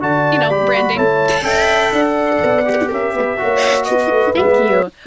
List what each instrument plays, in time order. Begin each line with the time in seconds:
0.00 tuba D3, trombone F#4, horn D5, trumpet A5
0.49 tuba G3, trombone G4, trumpet B5
0.74 trombone F#4
0.93 tuba A3, trombone E4, horn C#5, trumpet A5
1.42 tuba C#4, trombone A4, horn E5, trumpet G5
1.92 tuba D4, horn D5, trumpet F#5
2.43 tuba B3
2.65 trombone G4
2.90 tuba C#4, horn A#4, trumpet E5
3.13 tuba B3, horn B4
3.37 tuba A#3, trombone F#4, horn C#5
3.84 tuba B3, horn B4, trumpet D#5
4.10 tuba A3
4.36 tuba G#3, trombone B3, trumpet E5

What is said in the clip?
you know, branding. Thank you.